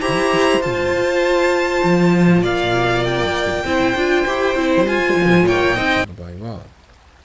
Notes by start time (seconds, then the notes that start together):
0.00 E4 G4 C5 A#5
0.60 F4 A5
1.83 F3
2.42 A#3 D5 F5
3.04 G5
3.64 C4 E4 C5
3.94 D4 F4
4.26 E4 G4
4.55 C4 E4
4.86 F4 G#5
5.16 F3
5.46 A#3 C#5 G5
5.75 C4 D#4 D#5